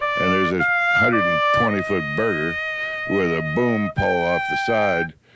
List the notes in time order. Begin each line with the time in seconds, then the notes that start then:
0.00 D5
0.58 F5
1.12 D5
1.68 D#5
3.96 G5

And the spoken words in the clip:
and there's this 120 foot burger with a boom pole off the side.